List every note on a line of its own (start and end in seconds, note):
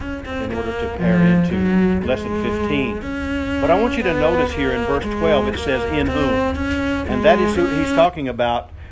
0.00 0.24 C#4
0.25 0.50 C4
0.53 0.99 A#3
0.99 1.49 F3
1.51 2.02 F#3
2.02 3.01 G#3
3.01 4.00 C#4
4.00 4.50 B3
4.50 5.01 A#3
5.03 5.53 G#3
5.55 6.06 A#3
6.06 6.55 C4
6.55 7.05 C#4
7.07 7.55 G#3
7.55 8.05 C#4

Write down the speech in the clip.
in order to pair into lesson 15. But I want you to notice here in verse 12 it says, In whom. And that is who he's talking about